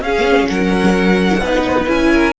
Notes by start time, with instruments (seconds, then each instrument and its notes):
0.00 cello C#4, viola C#4, violin G#4 F5
0.48 cello F#3, violin A#4 F#5
1.40 cello B3, viola D#4, violin B4
1.86 cello C#4, viola E4, violin G#5
2.12 violin A#4